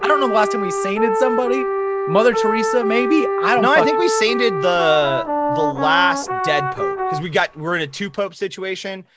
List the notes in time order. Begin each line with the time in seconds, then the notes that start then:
0.00 G4
0.95 A4
1.44 G4
2.32 A4
2.80 G4
3.76 A4
4.25 G4
4.77 F#4
5.02 E4
5.26 D4
5.77 C#4
6.27 F#4
6.76 G4
6.98 F#4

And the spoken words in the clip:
I don't know the last time we sainted somebody. Mother Teresa, maybe. I don't. Know. No, I think we sainted the the last dead pope because we got we're in a two pope situation.